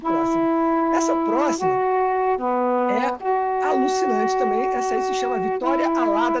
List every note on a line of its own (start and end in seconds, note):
0.01 1.57 E4
1.57 2.37 F#4
2.37 3.17 B3
3.20 5.59 F#4
5.59 6.39 E4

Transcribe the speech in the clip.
a próxima. Essa próxima é alucinante também, essa aí se chama Vitória Alada